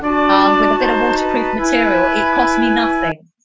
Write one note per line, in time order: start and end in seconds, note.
0.00 0.78 D4
0.00 1.57 F#4
0.00 0.79 D5
0.00 1.59 A5
0.78 1.56 D#4
0.78 1.18 C5
1.21 3.12 B4
1.57 3.12 E4
1.57 3.12 G#5